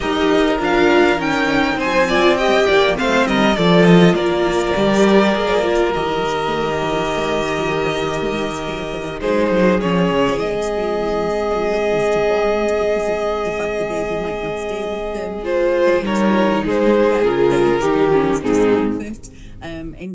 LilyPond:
<<
  \new Staff \with { instrumentName = "violin" } { \time 4/4 \tempo 4 = 101 dis''4 f''4 g''4 gis''4 | g''4 f''8 dis''8 d''8 dis''8 d''4~ | d''2 dis''2~ | dis''2.~ dis''8 c''8~ |
c''8 cis''4 dis''2~ dis''8~ | dis''1~ | dis''2 c''4 cis''4 | c''4 ais'2 gis'4 | }
  \new Staff \with { instrumentName = "violin" } { \time 4/4 ais'2. c''8 d''8 | dis''8 d''8 c''8 ais'8 a'4 ais'4~ | ais'1~ | ais'2.~ ais'8 gis'8~ |
gis'1~ | gis'1~ | gis'2. ais'4 | gis'2 g'4 dis'4 | }
  \new Staff \with { instrumentName = "viola" } { \time 4/4 g'4 f'4 dis'4. f'8 | g'4 c'4 f'2 | g'4 gis'8 f'8 g'2~ | g'2.~ g'8 dis'8~ |
dis'8 cis'4 c'2~ c'8~ | c'1~ | c'2 f'4 dis'4~ | dis'4 f'4 dis'8 cis'8 c'4 | }
  \new Staff \with { instrumentName = "cello" } { \time 4/4 dis'4 d'4 cis'4 c'4~ | c'8 ais8 a8 g8 f4 ais4 | g4 ais4 dis2~ | dis2.~ dis8 gis8 |
fis8 f8 cis8 gis2~ gis8~ | gis1~ | gis2. g4 | gis4 cis4 dis4 gis,4 | }
>>